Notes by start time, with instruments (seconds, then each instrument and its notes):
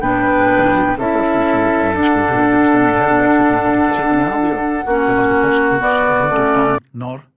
0.00 bassoon B3, clarinet D4, oboe B4, flute G5
0.98 bassoon C#4, clarinet E4, oboe A4, flute E5
1.93 bassoon D4, clarinet D4, flute F#5
4.84 bassoon A#3, clarinet C#4, oboe F#4
5.78 clarinet B3, bassoon B3, flute D5
6.28 bassoon A3, clarinet C#4